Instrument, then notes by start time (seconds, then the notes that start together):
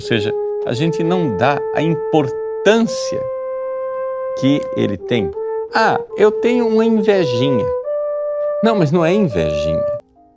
horn
0.00 G#4
0.71 A4
2.84 C5
4.99 G4
5.32 A4
5.70 A#4
6.09 A4
7.12 B4
7.83 D5
8.93 C#5
9.29 D5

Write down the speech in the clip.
seja, a gente não dá a importância que ele tem. Ah, eu tenho uma invejinha. Não, mas não é invejinha.